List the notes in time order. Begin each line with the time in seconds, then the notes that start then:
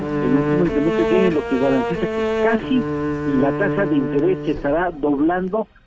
0.00 D3
0.67 A3
1.32 A#3
1.94 A3
2.61 D3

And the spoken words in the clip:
El último incremento de este año lo que garantiza que casi la tasa de interés se estará doblando